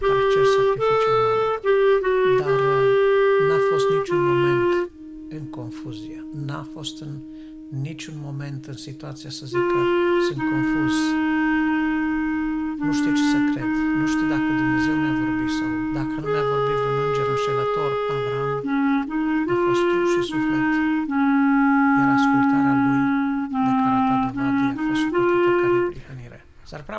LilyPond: \new Staff \with { instrumentName = "clarinet" } { \time 4/4 \tempo 4 = 74 g'4 a'4 g'8 fis'8 g'4~ | g'4 f'4 dis'2~ | dis'2.~ dis'8. f'16~ | f'8. dis'2. d'16~ |
d'8. dis'2.~ dis'16 | gis'2. cis'8 dis'8 | f'4 dis'4 cis'2~ | cis'4 c'4 cis'8 dis'8 f'4 | }